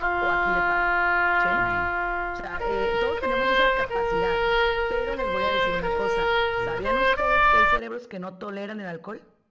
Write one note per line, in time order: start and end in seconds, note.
0.00 2.59 F4
2.59 3.21 A#4
3.21 3.86 C5
3.90 5.17 A#4
5.17 5.82 C5
5.82 6.80 A#4
6.84 7.16 C5
7.16 7.79 D5